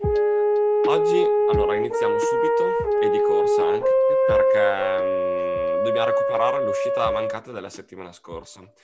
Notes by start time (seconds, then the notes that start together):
0.00 G#4
1.90 A#4
2.84 G#4
3.81 C5
4.78 C#5